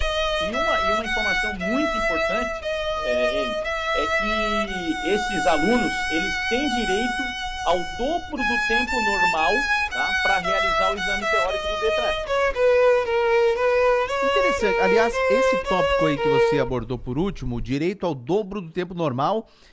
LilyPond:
\new Staff \with { instrumentName = "violin" } { \time 4/4 \tempo 4 = 115 dis''4 e''4 fis''4 e''4~ | e''4 dis''2 e''4~ | e''4 fis''2.~ | fis''1 |
gis''4 a''4 gis''4 fis''4 | e''4 fis''8 e''8 dis''4. cis''8 | b'4 ais'4 b'4 cis''4 | ais'4 c''4 cis''4 ais'4 | }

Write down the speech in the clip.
E uma, e uma informação muito importante, é, é que esses alunos eles têm direito ao dobro do tempo normal tá, para realizar o exame teórico do Detran. Interessante. Aliás, esse tópico aí que você abordou por último, direito ao dobro do tempo normal,